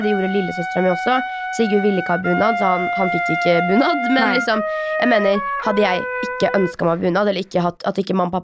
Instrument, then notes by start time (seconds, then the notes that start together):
trumpet
0.00 F#5
2.23 F5
4.51 D#5
5.33 C#5
5.63 B4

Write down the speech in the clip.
Det gjorde lillesøstera mi også. Sigurd ville ikke ha bunad, så han, han fikk ikke bunad. Men Nei. liksom, jeg mener, hadde jeg ikke ønska meg bunad, eller ikke hatt, at ikke mamma og